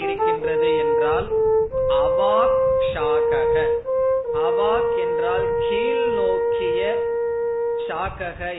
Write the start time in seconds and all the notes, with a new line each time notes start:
0.00 G4
0.18 A4
0.41 A#4
1.27 A4
1.70 C5
2.97 A#4
3.84 C5
4.24 A#4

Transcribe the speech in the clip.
இருக்கின்றது என்றால் அவாக் ஷாகக அவாக் என்றால் கீழ் நோக்கிய ஷாக்கக